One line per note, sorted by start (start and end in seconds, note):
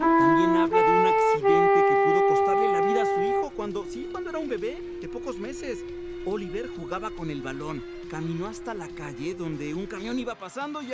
0.00 0.69 E4
0.70 1.39 A4
1.39 3.45 G4
3.45 10.33 F4